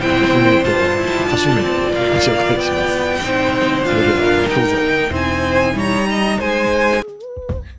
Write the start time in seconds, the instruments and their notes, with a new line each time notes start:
0.00 cello C4, viola E4, violin C5 G5
0.64 cello F4, viola F4, violin A5
0.96 cello E4
1.28 cello D4, violin D5
1.61 cello C4
1.92 cello A#3, violin F5
2.55 cello B3, violin G5
3.21 cello C4, viola D#4, violin C5
3.83 cello D4, viola F4, violin F5
4.19 violin A#4
4.46 cello D#4, viola D#4, violin G5
5.10 cello C4, violin C5 G#5
5.74 cello G3, violin C#5 A#5
6.09 violin D#5
6.38 cello G#3, violin C5 G#5